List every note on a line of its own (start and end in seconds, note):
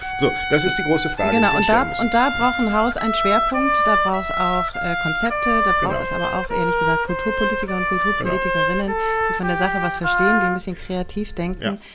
0.00 1.17 F#5
1.17 1.76 A5
1.76 2.94 F5
2.97 3.53 E5
3.53 4.11 D5
4.11 4.70 E5
4.73 5.29 F5
5.29 5.88 D5
5.88 6.47 C5
6.49 7.07 A#4
7.07 7.66 C5
7.67 8.24 D5
8.24 8.83 C5
8.86 9.42 A4
9.42 10.01 G4
10.02 10.61 F4